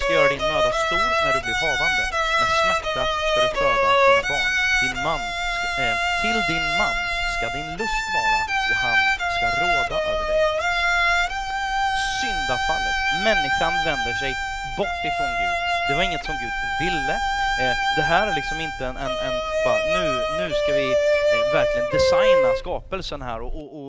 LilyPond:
\new Staff \with { instrumentName = "violin" } { \time 4/4 \tempo 4 = 85 cis''8 dis''8 e''4 fis''4 e''4 | dis''4 cis''4 fis''4 f''4~ | f''2. a''4 | g''4 f''4 dis''4 f''4 |
g''1~ | g''4 f''2 g''4~ | g''2. dis''4~ | dis''4 d''2 c''4 | }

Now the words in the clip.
ska göra din möda stor när du blir havande. Med smärta ska du föda dina barn. Din man ska, eh, till din man ska din lust vara och han ska råda över dig. Syndafallet. Människan vänder sig bort ifrån Gud. Det var inget som Gud ville. Eh, det här är liksom inte en, en, en bara nu, nu ska vi eh, verkligen designa skapelsen här och, och,